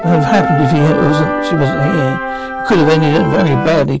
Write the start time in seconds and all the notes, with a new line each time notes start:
0.00 A3 C4 A4 F5
0.75 B3 D4 G4 D5
1.55 C4 E5
1.92 C5
2.34 G5
2.69 B3 D4
3.09 A3 E4 C5
3.45 G3 B4 F#5
3.65 E5